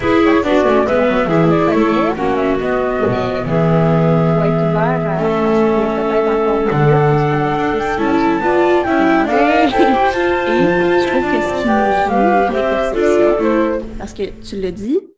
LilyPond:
<<
  \new Staff \with { instrumentName = "flute" } { \time 4/4 \tempo 4 = 139 b'8 cis''8 d''4 e''4. d''8 | cis''4 fis''8 e''8 dis''2 | e''1~ | e''2.~ e''8 fis''8~ |
fis''2 g''8 a''4.~ | a''8 g''4 f''4 g''4 a''8~ | a''2. g''4 | f''4 e''4 d''4 c''4 | }
  \new Staff \with { instrumentName = "clarinet" } { \time 4/4 gis'4 fis'4 b'4 gis'4 | a'4 fis'2. | gis'1 | a'1~ |
a'2.~ a'8 d''8~ | d''8 e''4 d''4 c''4.~ | c''2 d''2 | b'4 c''4 a'2 | }
  \new Staff \with { instrumentName = "viola" } { \time 4/4 e'4 d'8 cis'8 b4 e'4~ | e'4 cis'4 b2~ | b1 | cis'2.~ cis'8 d'8~ |
d'2~ d'8 e'4 f'8~ | f'8 e'4 a'8 ais'8 a'8 g'8 f'8~ | f'2. g'4~ | g'2 f'4 e'4 | }
  \new Staff \with { instrumentName = "double bass" } { \time 4/4 e'4 b8 a8 gis8 fis8 e4 | a4 ais4 b4 b,4 | e1 | a2.~ a8 d8~ |
d4. d'4 cis'4 b8~ | b8 cis'4 d'4 e'4 f'8~ | f'8 f8 f'8 e'8 d'8 c'8 b4 | g4 c'4 d'4 a4 | }
>>